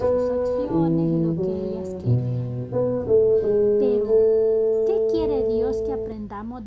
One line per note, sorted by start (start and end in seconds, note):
0.00 0.68 B3
0.70 1.36 E3
1.36 2.04 F#3
2.05 2.71 B2
2.71 3.06 B3
3.07 3.41 A3
3.42 4.06 G#3
4.06 6.10 A3